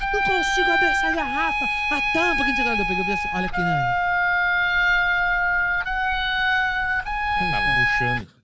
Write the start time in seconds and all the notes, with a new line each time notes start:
0.00 G5
1.17 G#5
3.52 F5
5.84 F#5
7.05 G#5